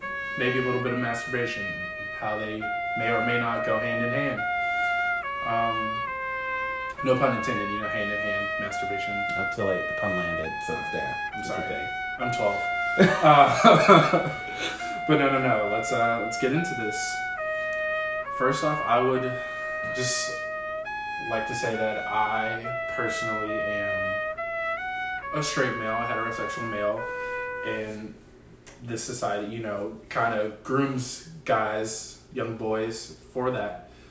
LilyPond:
\new Staff \with { instrumentName = "trumpet" } { \time 4/4 \tempo 4 = 69 cis''4 dis''2 f''4 | dis''4 f''4 cis''4 c''4 | cis''4 dis''4 f''4 dis''4 | gis''4 fis''4 f''4 fis''4~ |
fis''4 f''2 fis''4 | dis''4 cis''4 dis''2 | gis''4 fis''4 e''4 dis''4 | e''8 fis''8 cis''2 b'4 | }